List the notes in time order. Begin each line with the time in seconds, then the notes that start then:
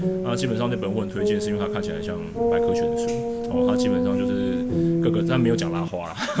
0.00 F#3
1.17 G#3
2.35 A#3
3.52 B3
4.70 E3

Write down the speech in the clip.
那，基本上那本我很推荐，是因为它看起来像百科全书。哦，它基本上就是各个，但没有讲拉花啦，